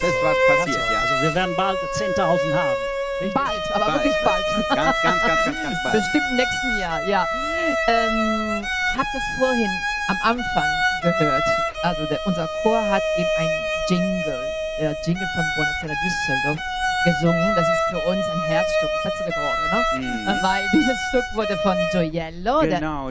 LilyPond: \new Staff \with { instrumentName = "violin" } { \time 4/4 \tempo 4 = 87 c''4 e''4 cis''2~ | cis''4 dis''2 e''4 | fis''2 e''2~ | e''8 fis''8 gis''2 fis''4 |
e''4 dis''2.~ | dis''2 fis''4 gis''4 | fis''4 e''4 dis''2 | e''4 fis''2 dis''4 | }